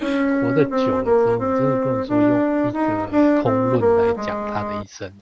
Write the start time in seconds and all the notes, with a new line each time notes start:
0.00 C#4
0.70 C4
1.04 A#3
1.38 C4
2.08 D4
2.73 D#4
3.11 D4
3.44 C4
3.80 A#3
4.16 G#3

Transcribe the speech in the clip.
活得久了之后，你真的不能说用一个通论来讲他的一生。